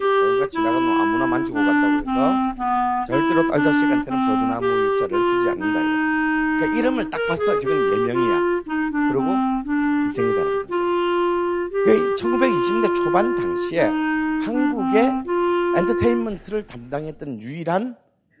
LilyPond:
\new Staff \with { instrumentName = "clarinet" } { \time 4/4 \tempo 4 = 118 g'4 e'2 d'4 | c'4 b4 e'4 d'4 | c'4 g'4 f'4 dis'4~ | dis'2 ais'8 gis'8 g'4 |
f'4 dis'8 d'8 c'4 d'4 | g'4 f'2 g'4 | f'2. dis'4~ | dis'8 d'8 c'4 f'2 | }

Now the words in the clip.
온갖 지나가는 놈 아무나 만지고 간다고 해서 절대로 딸 자식한테는 버드나무 유자를 쓰지 않는다 이거야. 그러니까 이름을 딱 봤어. 저건 예명이야. 그리고 기생이다라는 거죠. 그 1920년대 초반 당시에 한국의 엔터테인먼트를 담당했던 유일한